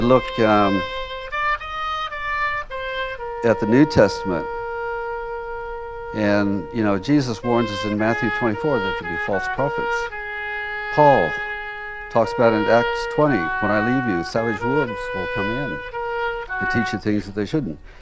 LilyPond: \new Staff \with { instrumentName = "oboe" } { \time 4/4 \tempo 4 = 113 c''2~ c''8 d''8 dis''4 | d''4 c''4 ais'2~ | ais'1~ | ais'2 c''4 gis'4 |
ais'4 gis'8 fis'8 ais'4 gis'4~ | gis'2. ais'4~ | ais'4 fis'2 gis'8 ais'8 | b'2 ais'4 fis'4 | }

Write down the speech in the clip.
look um, at the New Testament, and, you know, Jesus warns us in Matthew 24 that there'll be false prophets. Paul talks about in Acts 20 when I leave you, savage wolves will come in and teach you things that they shouldn't.